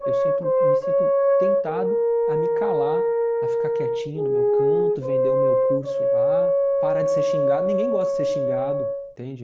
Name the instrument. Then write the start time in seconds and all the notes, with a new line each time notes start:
horn
0.00 C#5
0.42 C5
0.81 C#5
1.65 A#4
4.14 G#4
5.01 C5
5.83 C#5